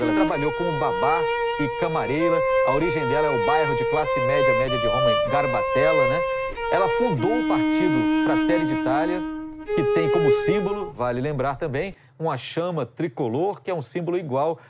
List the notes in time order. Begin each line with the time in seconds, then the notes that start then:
0.00 D#4
0.32 A#4
2.18 C5
2.80 A#4
4.03 C5
4.67 D5
5.27 C5
6.55 A#4
7.17 D#4
9.65 G#4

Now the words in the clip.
Ela trabalhou como babá e camareira. A origem dela é o bairro de classe média, média de Roma, em Garbatella, né? Ela fundou o partido Fratelli d'Italia, que tem como símbolo, vale lembrar também, uma chama tricolor, que é um símbolo igual